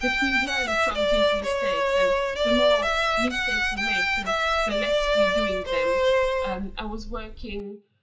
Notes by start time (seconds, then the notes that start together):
0.00 G5
0.47 F#5
0.67 E5
0.94 D5
1.43 C#5
2.36 D5
2.82 E5
3.30 F#5
3.76 G5
4.26 E5
4.69 D5
5.65 C5